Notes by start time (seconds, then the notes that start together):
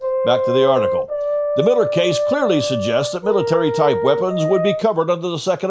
0.00 C5
1.08 D5
3.22 A#4
4.28 D#5